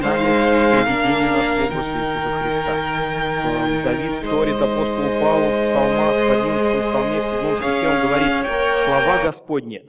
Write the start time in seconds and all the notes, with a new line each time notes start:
0.00 G#3 D#4 C5 F5
0.84 A#3 D4 A#4
1.69 D#3 D#4 G5
4.21 G#3 C5 D#5
5.92 G#4
7.60 C#4 C#5 F5
8.43 A#3 A#4 G5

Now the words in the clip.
нами, в приведении нас в образ Иисуса Христа. Давид вторит апостолу Павлу в псалмах, в 11 псалме, в 7 стихе он говорит, «Слова Господни–